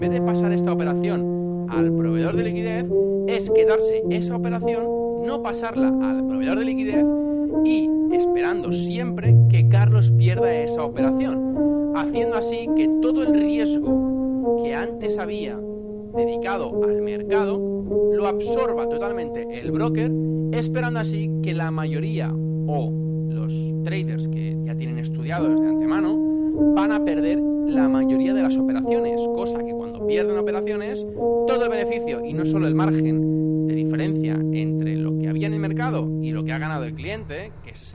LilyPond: \new Staff \with { instrumentName = "tuba" } { \time 4/4 \tempo 4 = 52 f4. e8 f8 g8 a8 f8 | ais4 c'4 d'8 dis'8 f'8 f8 | ais,4 ais8 c'8 d'8 ais8 dis'8 d'8 | c'8 ais8 gis4 ais8 gis8 g8 gis8 |
ais4 dis2.~ | dis2 dis'4 d'4 | c'4 ais4 gis4 ais4 | dis1 | }